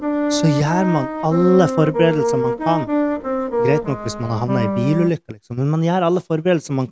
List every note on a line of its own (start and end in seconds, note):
0.00 0.64 D4
0.65 1.29 D#4
1.29 1.93 C4
1.93 2.56 A#3
2.58 2.86 D#4
2.86 3.18 D4
3.23 3.50 C4
3.50 3.82 A#3
3.83 4.46 G#3
4.46 5.10 G3